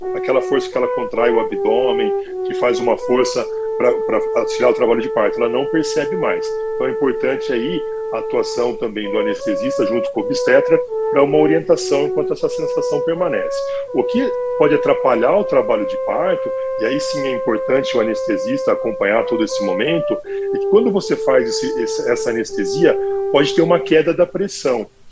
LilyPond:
\new Staff \with { instrumentName = "horn" } { \time 4/4 \tempo 4 = 80 fis'4 b'8 a'8 g'4 fis'4 | b'8 a'2.~ a'8~ | a'1 | b'8 cis''4 b'4 a'8 g'8 fis'8~ |
fis'8 b'4 cis''4 b'4.~ | b'8 c''2.~ c''8~ | c''4. b'8 c''8 d''8 g'4 | a'2 g'2 | }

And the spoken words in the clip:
Aquela força que ela contrai o abdômen, que faz uma força para tirar o trabalho de parto, ela não percebe mais. Então é importante aí a atuação também do anestesista junto com o obstetra para uma orientação enquanto essa sensação permanece. O que pode atrapalhar o trabalho de parto, e aí sim é importante o anestesista acompanhar todo esse momento, é que quando você faz esse, essa anestesia, pode ter uma queda da pressão.